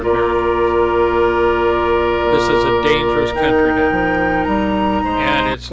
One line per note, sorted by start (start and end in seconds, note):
0.00 2.24 A#3
0.00 3.33 F4
0.00 5.03 A#4
0.00 3.35 D5
2.24 3.33 A#2
3.33 3.89 D#3
3.33 5.54 D#4
3.33 4.43 G5
3.91 4.46 F3
4.43 5.02 G3
4.43 5.54 A#5
5.03 5.54 G#3
5.03 5.54 C5